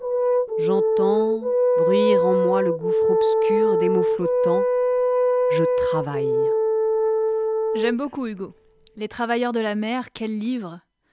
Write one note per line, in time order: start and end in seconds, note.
0.00 0.47 B4
0.48 1.41 A4
1.41 2.80 B4
2.80 4.20 A4
4.20 6.08 B4
6.11 7.98 A4